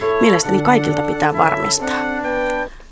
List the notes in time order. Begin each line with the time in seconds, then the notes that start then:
0.00 A3 E4 A4 C#5
0.42 D3 D4 F#5
0.90 D4
1.32 C#4 E4 E5
1.79 C4 D4 F#5
2.21 B3 B4 G5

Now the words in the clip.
Mielestäni kaikilta pitää varmistaa